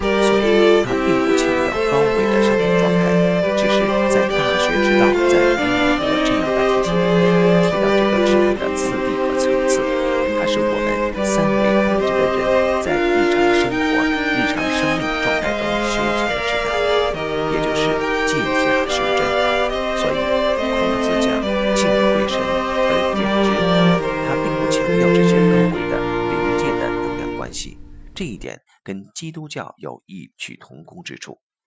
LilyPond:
<<
  \new Staff \with { instrumentName = "violin" } { \time 4/4 \tempo 4 = 70 d''4 e''2 d''4~ | d''4 g''4 f''4 dis''4 | d''2 c''2~ | c''4 d''4 dis''4 f''4 |
g''4 gis''8 g''8 f''2 | dis''4 g''4 f''4 dis''8 d''8 | dis''4 d''4 dis''4 d''4 | c''2 ais'2 | }
  \new Staff \with { instrumentName = "violin" } { \time 4/4 ais'8 a'8 g'4 c''2 | b'8 c''8 d''8 b'8 c''8 d''4 c''8~ | c''4 b'4 g'2 | c''4 b'4 c''4 ais'4~ |
ais'4 dis''2 d''4 | ais'4. c''8 d''4 c''4~ | c''4 b'4 c''4 ais'4~ | ais'4 a'4 f'2 | }
  \new Staff \with { instrumentName = "viola" } { \time 4/4 g'8 f'8 e'4 a'2 | g'4. f'4 d'8 dis'8 g'8 | gis'4 g'8 f'8 dis'2~ | dis'4 g'2 f'4 |
dis'2 c''4 ais'8 gis'8 | g'1 | c'4 g'2.~ | g'4 f'8 dis'8 d'2 | }
  \new Staff \with { instrumentName = "cello" } { \time 4/4 g4 c'8 b8 a8 g8 f4 | g4 b8 g8 a8 b8 c'4 | f4 g4 c'4. ais8 | gis4 g4 c'4 d'4 |
dis'8 d'8 c'8 ais8 gis4 ais4 | dis4 dis'4 b4 c'4 | a4 g4 c'4 g8 f8 | dis4 f4 ais,2 | }
>>